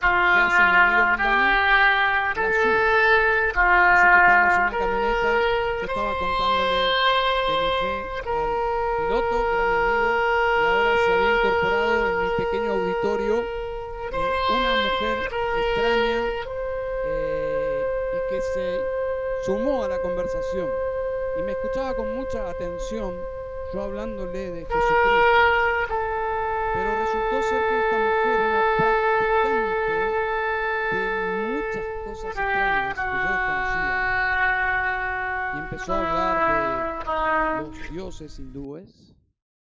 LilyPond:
\new Staff \with { instrumentName = "oboe" } { \time 4/4 \tempo 4 = 51 f'4 g'4 a'4 f'4 | ais'4 c''2 ais'4~ | ais'1 | c''4 ais'4 c''2~ |
c''1~ | c''4 ais'4 a'2~ | a'2.~ a'8 g'8 | fis'2~ fis'8 e'4 dis'8 | }